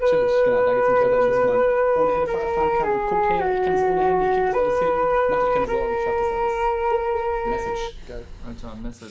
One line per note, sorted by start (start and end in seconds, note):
0.00 2.26 B4
2.26 2.83 A#4
2.84 3.40 G#4
3.40 4.53 F#4
4.53 5.66 B4
5.67 7.93 A#4